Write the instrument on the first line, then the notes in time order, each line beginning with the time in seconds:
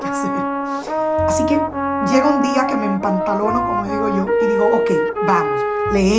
trombone
0.00 C#4
0.87 D#4
1.71 C#4
3.00 D#4
3.44 F4
3.85 C#4
4.26 A#4
5.15 G#4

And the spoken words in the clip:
que hacer. Así que llega un día que me empantalono, como digo yo, y digo, ok, vamos, le